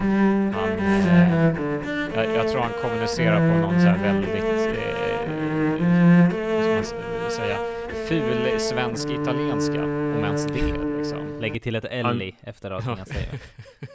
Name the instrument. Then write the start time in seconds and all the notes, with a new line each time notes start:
cello
0.00 G3
0.53 A3
0.78 G3
1.04 F3
1.29 E3
1.57 D3
1.83 D4
2.10 A3
2.64 A#3
3.16 E3
3.68 F3
3.95 G3
4.25 A3
4.75 A#3
5.26 D#3
5.79 F3
6.30 A3
6.83 A#3
7.91 A3
8.93 D3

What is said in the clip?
Han... Eh, jag, jag tror han kommunicerar på någon så här väldigt... Eh, vad ska man säga? Ful svensk italienska, om ens det liksom. Lägger till ett L i efter allting han säger.